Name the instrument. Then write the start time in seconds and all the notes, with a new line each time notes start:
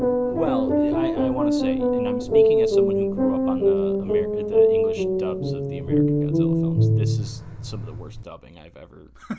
tuba
0.00 B3
0.35 E4
0.45 C4
0.69 D4
0.92 E4
1.16 C4
1.37 D4
1.59 C4
1.79 B3
2.31 A3
2.70 G3
3.17 C4
3.60 G3
4.07 G#3
4.52 A3
4.97 F#3
5.40 C#3
5.89 D3
6.30 E3
6.75 A2